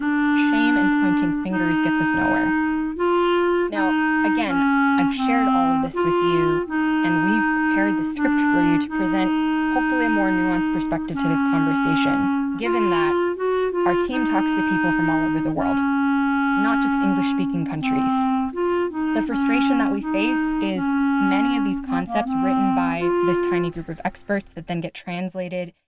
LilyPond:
\new Staff \with { instrumentName = "clarinet" } { \time 4/4 \tempo 4 = 81 d'2 dis'2 | f'4 dis'4 cis'4 c'4 | f'4 dis'2 d'4 | dis'2. cis'4~ |
cis'4 f'4 fis'8 f'8 dis'4~ | dis'4 cis'2. | c'4 f'8 dis'8 cis'4 dis'4 | cis'4. c'16 ais16 c'4 f'4 | }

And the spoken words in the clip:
Shame and pointing fingers gets us nowhere. Now, again, I've shared all of this with you, and we've prepared the script for you to present hopefully a more nuanced perspective to this conversation, given that our team talks to people from all over the world, not just English speaking countries. The frustration that we face is many of these concepts written by this tiny group of experts that then get translated